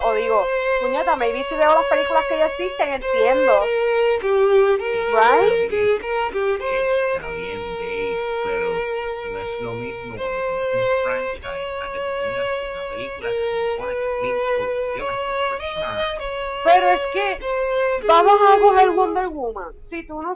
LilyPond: \new Staff \with { instrumentName = "violin" } { \time 4/4 \tempo 4 = 100 c''2 cis''2~ | cis''4 c''4 ais'4 g'4 | ais'4. gis'8 ais'8 g'8 c''4 | ais'1~ |
ais'4 c''2 cis''4~ | cis''2 ais'4 b'4~ | b'4 cis''4 dis''4 cis''4~ | cis''4 c''4 gis'2 | }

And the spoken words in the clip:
o digo, puñeta, maybe si veo las películas que ya existen, entiendo? Está Right? bien, está bien, babe, pero no es lo mismo cuando tengas un franchise a que tú tengas una película que se supone que es la introducción a estos personajes. Pero es que vamos a coger Wonder Woman. Si tú no